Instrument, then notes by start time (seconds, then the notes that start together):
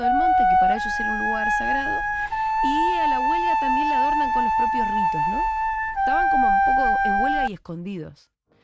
flute
0.00 F#5
0.73 G#5
2.30 A5
5.95 G5